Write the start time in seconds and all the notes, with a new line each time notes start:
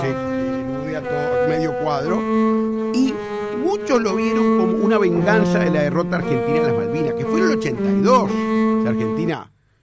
0.00 C4
1.03 B3
2.06 A3
3.08 G#3
4.10 A3
5.19 F3
6.23 A#3
7.25 A3
7.75 G3
8.28 A3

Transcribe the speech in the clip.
se que eludea todo medio cuadro. Y muchos lo vieron como una venganza de la derrota argentina en las Malvinas, que fue en el 82. O sea, Argentina,